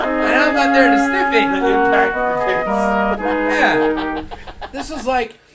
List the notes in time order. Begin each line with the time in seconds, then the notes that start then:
0.00 C4 D#4 G#4 D#5
0.53 C#4 F5
1.04 G#5
1.58 A#3 F#4 F#5
2.11 B3 D#5
2.38 G#4
2.65 G3 A#3 A#4
3.17 G#3 D#4 G#4 B4
3.68 D#3 A#4
3.94 G4